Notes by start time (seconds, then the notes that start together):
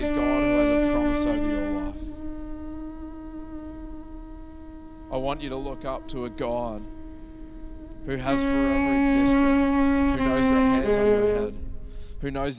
0.00 D4
1.90 D#4
8.27 C#4
10.18 C4
10.83 G#3